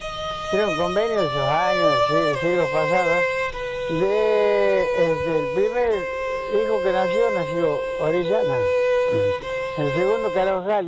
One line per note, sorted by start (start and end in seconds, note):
0.01 1.18 D#5
1.18 2.34 D5
2.34 3.52 C5
3.52 5.87 B4
5.91 8.23 C5
8.23 9.41 B4
9.42 10.58 C5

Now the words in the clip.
Hicieron un convenio de esos años, del si- siglo pasado, de este, el primer hijo que nació, nació Orellana. El segundo Carabajal,